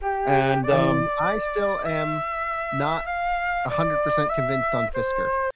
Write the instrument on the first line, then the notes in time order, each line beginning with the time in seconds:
flute
0.01 G4
0.62 D5
1.84 E5
3.06 F5
3.69 D5
4.29 E5
4.93 C5